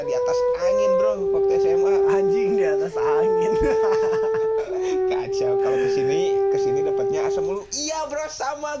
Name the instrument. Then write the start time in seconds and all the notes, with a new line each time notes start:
horn
0.00 B4
0.58 C5
1.16 G4
2.91 A4
4.67 F#4
5.25 G4